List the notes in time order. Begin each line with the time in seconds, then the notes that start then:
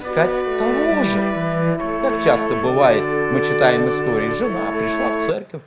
0.00 B3 B4 D5
0.06 F#4
0.44 A3
0.90 G3 E4
1.35 E3
1.78 A3 A4 C#5
2.66 D3 F#4 D5
4.42 A3 E4 C#5